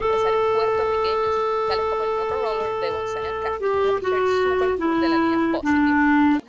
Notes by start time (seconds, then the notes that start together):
0.00 A4
3.60 G4
4.01 F#4
4.77 E4
5.63 D4